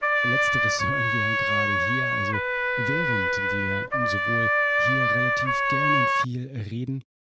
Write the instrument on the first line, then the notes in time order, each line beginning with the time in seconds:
trumpet
0.01 D5
0.78 C#5
2.32 B4
3.91 D5
5.45 C#5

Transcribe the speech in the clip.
Letzteres hören wir ja gerade hier. Also während wir sowohl hier relativ gern und viel reden,